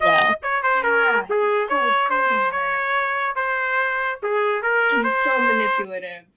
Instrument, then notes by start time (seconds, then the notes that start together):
trumpet
0.00 D#5
0.42 C#5
0.62 C5
0.83 A#4
1.29 G#4
1.68 C#5
2.09 C5
2.51 C#5
3.35 C5
4.22 G#4
4.62 A#4
5.03 C5